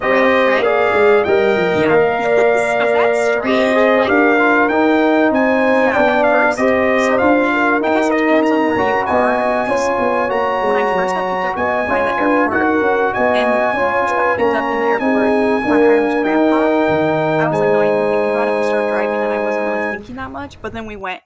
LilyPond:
<<
  \new Staff \with { instrumentName = "trumpet" } { \time 4/4 \tempo 4 = 96 dis''4 f''4 g''4 f''4~ | f''4. dis''4 f''4 g''8~ | g''8 gis''4 g''8 f''8 dis''4 f''8~ | f''8 g''8 dis''8 ais''4 gis''4.~ |
gis''8 ais''2 gis''4. | fis''4 gis''2 ais''4 | gis''2 g''2 | gis''1 | }
  \new Staff \with { instrumentName = "horn" } { \time 4/4 c''4 d''4 dis''4. d''8~ | d''4. c''4 ais'4.~ | ais'8 c''4 d''4 c''4. | ais'2~ ais'8 dis''4 cis''8~ |
cis''2~ cis''8 dis''8 cis''8 b'8 | ais'4 dis''4 cis''8 b'8 ais'4 | gis'4 ais'2. | c''1 | }
  \new Staff \with { instrumentName = "trombone" } { \time 4/4 g'4 gis'4 ais'2~ | ais'4. g'8 gis'8 g'8 f'8 dis'8~ | dis'4. d'4 g'4 f'8~ | f'8 dis'4. fis'4. f'8~ |
f'8 fis'2~ fis'8 f'4 | fis'2 f'4 cis'4 | dis'4 ais4 dis'2~ | dis'1 | }
  \new Staff \with { instrumentName = "tuba" } { \time 4/4 c'4 ais8 gis8 g8 f16 dis16 ais4~ | ais4. c'4 d'4 dis'8~ | dis'8 c'4 b4 c'4 d'8~ | d'8 dis'4. cis'8 b4 cis'8 |
b8 ais8 gis8 fis4 b8 cis'8 d'8 | dis'8 cis'8 b4 cis'4 ais4 | c'4 d'4 dis'4 dis4 | gis1 | }
>>